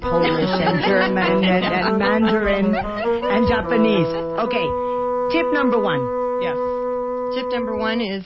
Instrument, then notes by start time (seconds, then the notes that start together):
bassoon
0.02 B3
0.39 F#3
0.81 B2
1.21 E3
1.41 F#3
1.59 G#3
1.80 A3
2.00 B3
2.20 A3
2.41 G#3
2.60 F#3
2.82 G#3
3.02 A#3
3.20 B3
3.61 E3
4.42 B3